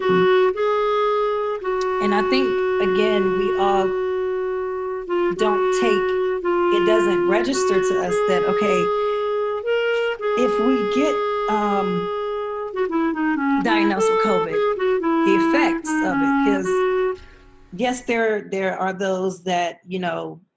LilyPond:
\new Staff \with { instrumentName = "clarinet" } { \time 4/4 \tempo 4 = 112 fis'4 gis'2 fis'4~ | fis'1~ | fis'4. f'8 fis'2 | f'2 fis'4 gis'4~ |
gis'2 ais'4 gis'4~ | gis'2.~ gis'8. fis'16 | e'8 dis'8 cis'8 e'8 a'4 gis'8 fis'8 | e'4. dis'8 cis'4 fis'4 | }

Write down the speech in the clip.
So, and I think again, we all don't take it doesn't register to us that okay, if we get um, diagnosed with COVID, the effects of it, because yes, there there are those that you know